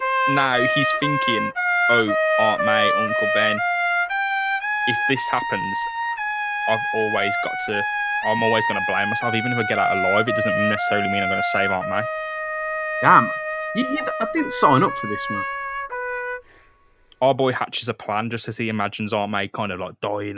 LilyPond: \new Staff \with { instrumentName = "trumpet" } { \time 4/4 \tempo 4 = 117 c''4 dis''4 c''4 f''4 | dis''4 d''4 dis''4 f''4 | g''4 gis''4 ais''2 | gis''2 f''8 fis''8 gis''4 |
ais''4 gis''4 fis''4 f''4 | dis''4 f''2 dis''4~ | dis''1 | b'4 cis''2 b'4 | }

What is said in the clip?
now he's thinking, "Oh, Aunt May, Uncle Ben, if this happens, I've always got to. I'm always going to blame myself, even if I get out alive. It doesn't necessarily mean I'm going to save Aunt May. Damn, you, you, I didn't sign up for this, man. Our boy hatches a plan just as he imagines Aunt May kind of like dying